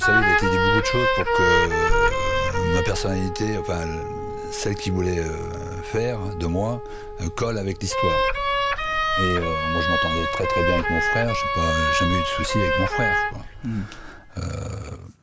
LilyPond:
\new Staff \with { instrumentName = "oboe" } { \time 4/4 \tempo 4 = 144 fis'8 gis'8 ais'4 c''4 ais'4 | a'8 ais'8 c''4 ais'4 gis'4~ | gis'1~ | gis'1~ |
gis'2. c''4 | cis''4 dis''4. cis''4.~ | cis''4 c''4 gis'4 cis''4~ | cis''2 c''4 gis'4 | }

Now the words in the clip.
savez, il a été dit beaucoup de choses pour que ma personnalité, enfin, celle qu'il voulait euh, faire de moi, euh, colle avec l'histoire. Et euh, moi, je m'entendais très très bien avec mon frère. Je n'ai pas jamais eu de soucis avec mon frère, quoi. Mm. Euh,